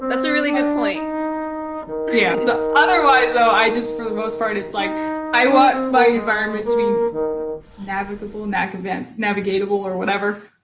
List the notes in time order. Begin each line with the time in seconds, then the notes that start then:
0.00 C4
0.45 D4
0.93 D#4
1.86 D#3
4.77 D#4
5.48 D4
5.71 C4
5.93 A#3
6.13 G#3
6.65 A#3
7.11 D#3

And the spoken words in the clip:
That's a really good uh, point. yeah. So otherwise, though, I just, for the most part, it's like, I want my environment to be navigable, nav- navigatable, or whatever.